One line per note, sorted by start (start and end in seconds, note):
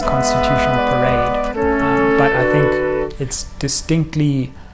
0.00 1.53 G#3
0.00 1.55 B3
0.00 1.54 B4
0.00 0.76 E5
0.76 1.53 D5
1.53 2.29 A3
1.53 2.32 C#4
1.53 3.09 A4
1.53 2.31 C#5
2.31 3.10 D3
2.31 3.09 F#4
2.31 3.08 B4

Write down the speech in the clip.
constitutional parade. Um, but I think it's distinctly